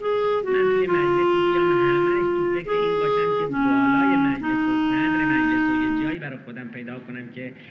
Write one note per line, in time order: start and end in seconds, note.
0.00 0.43 G#4
0.43 0.85 F#4
0.85 2.61 F4
2.65 3.49 G#4
3.49 4.37 C#4
4.40 6.15 D#4